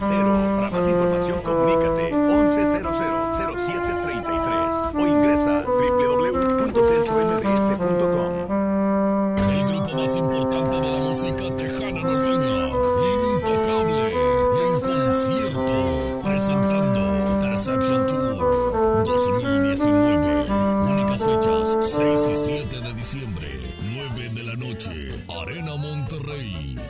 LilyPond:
\new Staff \with { instrumentName = "bassoon" } { \time 4/4 \tempo 4 = 85 g4 f4 e4 d'4 | e'4 f'4 e'4 d'4 | b4 c'8 ais8 a8 g8 f4 | g2 c2~ |
c4 c'4 b4 a4 | b4 c'4 c4 g4~ | g4 c'4 b8 a8 b8 cis'8 | d'4 g4 a4 d4 | }